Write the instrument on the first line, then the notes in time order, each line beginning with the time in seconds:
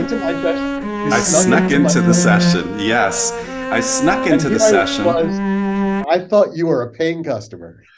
cello
0.00 C#4
0.82 G#3
1.26 F#3
1.73 F3
2.58 A#3
3.46 C4
4.31 C#4
5.21 G3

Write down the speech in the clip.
Into my session? I snuck, snuck into, into the session? session. Yes, I snuck into the session. Was, I thought you were a paying customer.